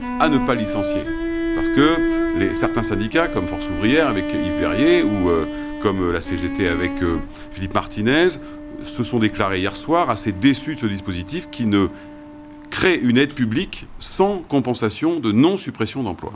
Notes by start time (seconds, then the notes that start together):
0.00 B3
0.54 D4
1.04 E4
3.11 D4
6.24 C#4
7.26 D4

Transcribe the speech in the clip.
à ne pas licencier. Parce que les, certains syndicats, comme Force ouvrière avec Yves Verrier, ou euh, comme euh, la CGT avec euh, Philippe Martinez, se sont déclarés hier soir assez déçus de ce dispositif qui ne crée une aide publique sans compensation de non-suppression d'emplois.